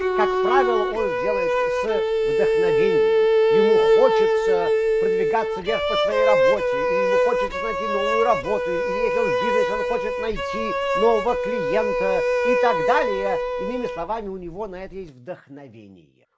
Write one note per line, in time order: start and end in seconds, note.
0.00 0.94 F#4
0.95 1.87 B4
1.87 5.62 A4
5.65 6.10 D5
6.10 6.56 C5
6.56 7.50 B4
7.51 8.43 C#5
8.43 10.31 B4
10.35 11.27 C#5
11.27 14.08 B4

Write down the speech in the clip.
Как правило, он делает с вдохновением. Ему хочется продвигаться вверх по своей работе, или ему хочется найти новую работу, или если он в бизнесе, он хочет найти нового клиента и так далее. Иными словами, у него на это есть вдохновение.